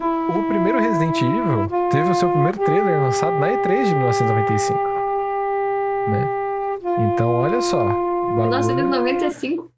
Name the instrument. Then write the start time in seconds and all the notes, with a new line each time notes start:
saxophone
0.00 E4
1.67 F4
2.55 G4
6.79 F4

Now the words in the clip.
o primeiro Resident Evil teve o seu primeiro trailer lançado na E3 de 1995. Né? Então, olha só. Bagulho 1995.